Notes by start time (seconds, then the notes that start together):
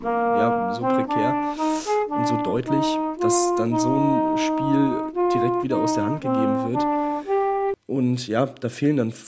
0.02 A#3
0.80 C4
1.06 D4
1.55 D#4
1.84 G#4
2.06 D4
2.64 D#4
3.16 F4
3.67 D#4
5.12 F4
5.67 D#4
6.20 C4
6.70 D4
7.23 G4